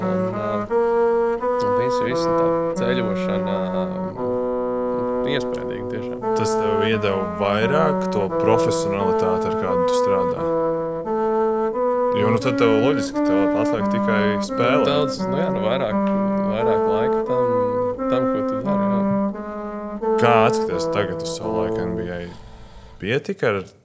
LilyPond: \new Staff \with { instrumentName = "bassoon" } { \time 4/4 \tempo 4 = 87 fis8 gis8 ais4 b4 e4 | fis2 b,2~ | b,4 a4 gis4 fis4 | e4 a4 b4 e4 |
a4 b4 cis'4 d'4 | g4 c'4 fis4 g4 | a4 b4 c'4 g4 | gis4 a4 e4 a,4 | }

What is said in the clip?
Un, uh, un viss, viss tā ceļošana uh, iespējams tiešām. Tas tev iedeva vairāk to profesionalitāti, ar kādu tu strādā. Jo nu, tad tev loģiski tev atliek tikai Nu, spēlēt. daudz, nu, jā, nu, vairāk, vairāk laika tam, tam, ko tu dari. Jā. Kā atskaties tagad uz savu laiku NBA? Pietika ar